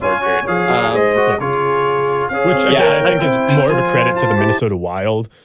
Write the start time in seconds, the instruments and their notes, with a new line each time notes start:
0.00 tuba C#4, trombone F4, horn C#5, trumpet G#5
0.21 trombone F#4
0.47 tuba F3, trombone G#4, trumpet F5
0.67 tuba F#3
0.92 tuba G#3, horn C5, trumpet D#5
1.15 trombone F#4
1.38 tuba C#3, trombone F4, horn G#4, trumpet C#5
2.28 tuba C#4, trombone G#4, horn C#5, trumpet F5
2.52 tuba C4
2.77 tuba A#3, trombone A#4, trumpet G5
3.20 tuba C4, trombone E4, horn C5
3.68 tuba F3, trombone F4, trumpet G#5
4.14 tuba F4, trumpet A5
4.37 tuba E4, trombone G4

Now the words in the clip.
third period. Um, yeah. Which again, yeah, I think is more of a credit to the Minnesota Wild,